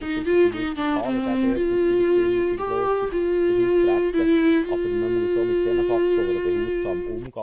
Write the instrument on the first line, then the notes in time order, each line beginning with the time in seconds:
viola
0.01 D#4
0.25 F4
0.52 D#4
0.76 D4
1.04 C4
1.55 F4
2.57 G4
3.12 F4
4.13 E4
4.64 F4